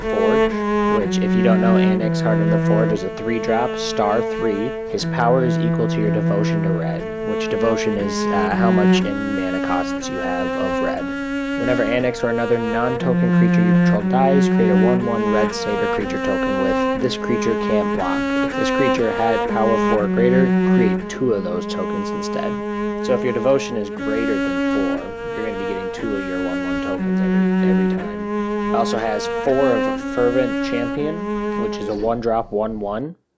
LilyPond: \new Staff \with { instrumentName = "cello" } { \time 4/4 \tempo 4 = 60 a8 gis8 fis4 e4 a4~ | a4 e2 a4 | gis8 fis8 cis'4 c'4 cis'4 | ais4 f4 fis4 gis8 ais8 |
c'4 gis4 cis'8 c'8 ais8 gis8 | fis4 gis2. | cis'4 ais4 cis'4 fis4 | gis4 ais8 c'8 cis'4 gis4 | }